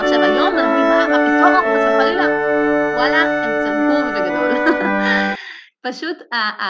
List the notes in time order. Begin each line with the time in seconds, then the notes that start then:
0.00 D4 F#4 A4 D5
0.51 C#4 E4 E5
1.05 D4 F#5
1.61 A3 C#4 E5
2.13 D3 D4 F#5
3.75 D4
4.28 B3 B4
4.80 G3 G5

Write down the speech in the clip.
עכשיו, היום הם אומרים, מה, מה פתאום, חס וחלילה? וואלה, הם צדקו ובגדול. פשוט